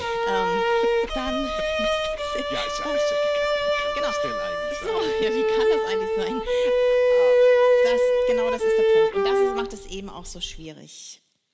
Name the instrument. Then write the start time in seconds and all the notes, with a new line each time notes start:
violin
0.00 A#4
1.09 D#5
2.17 D5
4.86 A4
6.46 B4
8.58 A4
9.12 G4